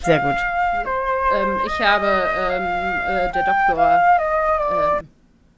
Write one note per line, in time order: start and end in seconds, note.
0.02 0.84 F5
0.84 1.66 C5
1.66 2.48 D#5
2.48 3.32 F5
3.33 3.74 G5
3.77 4.18 F5
4.18 4.58 D#5
4.58 5.00 D5